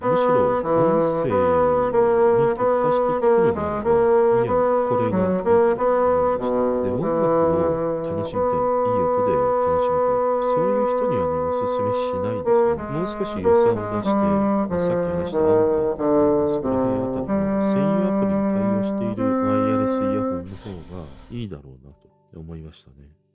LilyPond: \new Staff \with { instrumentName = "bassoon" } { \time 4/4 \tempo 4 = 94 b4 e4 b4 ais4 | b4 ais8 gis8 ais4 b4 | fis8 ais8 b4 b,4 e4~ | e4 b2.~ |
b2.~ b8 ais8 | gis4 ais8 gis8 g4 f4 | dis4 d4 c4 g4~ | g2 c'2 | }